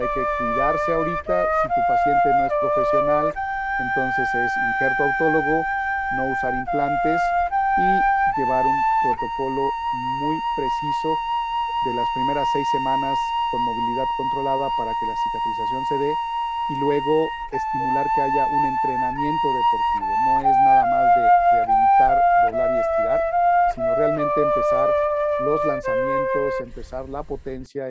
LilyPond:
\new Staff \with { instrumentName = "flute" } { \time 4/4 \tempo 4 = 72 d''4. dis''8 f''4 d''4 | g''1 | f''4 g''4 a''4 ais''4~ | ais''1~ |
ais''1~ | ais''4 a''2 ais''4 | a''8 g''8 f''4 g''8 f''8 e''4 | f''8 e''8 d''2 c''4 | }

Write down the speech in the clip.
hay que cuidarse ahorita. Si tu paciente no es profesional, entonces es injerto autólogo, no usar implantes y llevar un protocolo muy preciso de las primeras seis semanas con movilidad controlada para que la cicatrización se dé y luego estimular que haya un entrenamiento deportivo. No es nada más de rehabilitar, doblar y estirar, sino realmente empezar los lanzamientos, empezar la potencia,